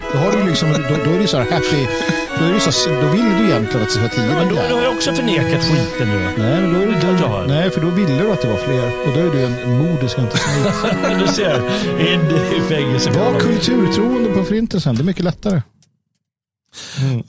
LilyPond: <<
  \new Staff \with { instrumentName = "violin" } { \time 4/4 \tempo 4 = 132 e''2. fis''4 | gis''4 fis''8 e''8 dis''4 e''4 | fis''2 gis''2~ | gis''4 fis''4 e''2 |
dis''1~ | dis''2. e''4~ | e''4 dis''4 cis''2 | b'2 ais'4 b'4 | }
  \new Staff \with { instrumentName = "violin" } { \time 4/4 b'4 cis''2 b'4~ | b'4 cis''4 b'4 ais'8 gis'8 | fis'4 b'2.~ | b'2. ais'4 |
b'1~ | b'1 | ais'4 fis'4 gis'4 fis'8 e'8 | dis'4 gis'4 fis'2 | }
  \new Staff \with { instrumentName = "viola" } { \time 4/4 gis'2 a'4 fis'4 | e'8 dis'8 cis'4 fis'4 e'4 | dis'2 e'2~ | e'4 dis'4 e'4 fis'4~ |
fis'1~ | fis'2. gis'4 | cis'4 b2 ais4 | b4 cis'8 dis'8 e'4 dis'4 | }
  \new Staff \with { instrumentName = "cello" } { \time 4/4 e'4 cis'2 dis'4 | e'4 ais4 b4 cis'4 | dis'4 b4 e'4 e4~ | e4 b4 cis'4 fis4 |
b1~ | b2 ais4 gis4 | fis4 b4 f4 fis4 | gis8 fis8 f4 fis4 b,4 | }
>>